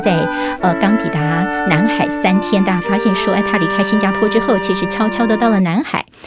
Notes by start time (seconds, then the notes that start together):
0.00 B3 D4 B4 G5
0.57 C#4 E4 A4 E5
1.14 D4 F#5
1.69 A5
2.26 F4 D5
2.82 A#3 G4 A#5
3.12 A3
3.38 G3
5.05 F4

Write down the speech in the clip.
在呃刚抵达南海三天，大家发现说，哎，他离开新加坡之后，其实悄悄的到了南海。